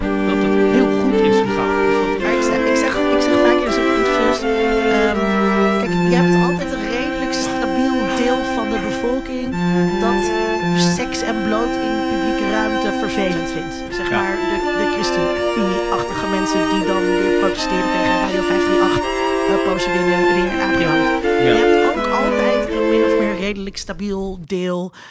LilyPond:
<<
  \new Staff \with { instrumentName = "violin" } { \time 4/4 \tempo 4 = 82 g'4. a'8 ais'4 c''4 | d''4 e''4 f''4 e''4 | a''4 g''2.~ | g''4 a''2 g''4~ |
g''2. a''4~ | a''4 ais''2. | a''4 ais''2 a''4 | g''4 f''4 e''8 d''8 c''4 | }
  \new Staff \with { instrumentName = "violin" } { \time 4/4 d'2 g'4 f'8 e'8 | d'4 g'4 a'4 ais'4 | c''1~ | c''1~ |
c''1 | d''2 dis''4 ais'4 | dis''4 d''4 c''2~ | c''8 ais'8 a'4 b'4 a'4 | }
  \new Staff \with { instrumentName = "viola" } { \time 4/4 ais4. c'8 d'4 c'4 | g'8 f'8 e'8 d'8 c'4 g'4 | f'4 e'2.~ | e'4 f'2 e'4~ |
e'2. f'4~ | f'2 g'4 f'4 | dis'4 f'4 g'4 f'4 | e'4 f'4 b4 e'4 | }
  \new Staff \with { instrumentName = "cello" } { \time 4/4 g2. a4 | b4 c'8 b8 a4 g4 | f4 c'2.~ | c'4 f8 g8 a8 f8 c'4~ |
c'2. f'8 e'8 | d'8 c'8 ais4 dis'4 d'4 | c'4 d'4 e'4 f'4 | c'4 d'4 gis4 a4 | }
>>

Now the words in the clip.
dat het heel goed is gegaan. Is dat een... Maar ik zeg, ik zeg, ik zeg vaak in zulke interviews. ehm, kijk, je hebt altijd een redelijk stabiel deel van de bevolking dat seks en bloot in de publieke ruimte vervelend vindt. Zeg Ja. maar de, de ChristenUnie-achtige mensen die dan weer protesteren tegen Radio 538 eh poster die in, die in een abri hangt. Ja. Je hebt ook altijd een min of meer redelijk stabiel deel